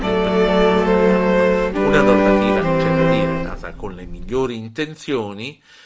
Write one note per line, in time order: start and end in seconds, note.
0.00 1.73 F#3
0.00 1.73 A3
0.00 1.71 A4
0.00 0.85 D5
0.85 1.71 C5
1.71 2.59 G3
1.71 2.59 D4
1.71 3.43 G4
1.71 2.61 B4
2.59 3.45 E3
2.59 3.47 C4
2.59 3.47 C5